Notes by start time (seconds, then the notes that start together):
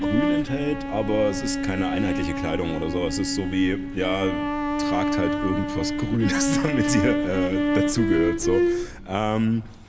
0.00 D4
0.46 C#4
3.98 D4
6.20 C#4
6.63 D4
7.31 C#4
7.51 D4
7.95 E4
8.42 F4